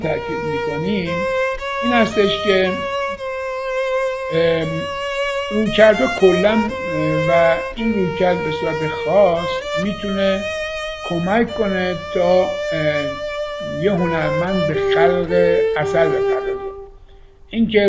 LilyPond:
\new Staff \with { instrumentName = "violin" } { \time 4/4 \tempo 4 = 114 ais'2 c''4 cis''4 | dis''4 cis''4 c''2~ | c''8. cis''2 dis''8 f''8 dis''16~ | dis''16 ais'8 c''2 ais'4~ ais'16~ |
ais'4.~ ais'16 c''8 d''8 dis''4~ dis''16~ | dis''4.~ dis''16 d''2~ d''16~ | d''2~ d''8 b'8 c''8 d''8 | g'4 a'4 g'2 | }